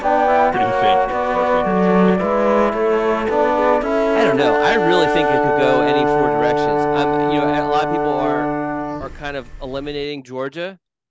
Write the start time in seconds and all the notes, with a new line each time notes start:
0.00 B3 D4 D5 G5
0.26 E4
0.51 A#3 F#4 C#5 F#5
1.07 B3 B4 D5
1.64 F#3 A4
2.18 G#3 E4 B4
2.71 A3 A4 C#5
3.29 B3 D4 D5
3.55 G#4
3.81 C#4 E4 A4 E5
4.35 D4 F#5
4.41 D4
5.46 D3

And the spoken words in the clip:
Where do you think Merklinger ends up committing? I don't know. I really think it could go any four directions. I'm you know a lot of people are are kind of eliminating Georgia,